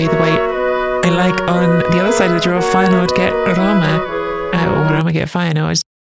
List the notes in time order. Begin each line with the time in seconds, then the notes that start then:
0.00 A#3 F#4 C#5 E5
0.49 B3 B4 D#5
1.02 F#3 A#4 C#5
1.51 B3 B4 D#5
2.00 A#3 G#4 E5
2.30 G#3
2.53 A#3 F#4 C#5 F#5
2.90 E5
3.03 B3 B4 D#5
3.29 A#3
3.55 G#3 E4 E5
3.81 F#3 F#4 D#5
4.04 E3 G#4 C#5
4.53 F#3 F#4 A#4
4.82 E4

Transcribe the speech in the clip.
either way. I like on the other side of the draw, Feyenoord get Roma uh, or Roma get Feyenoord,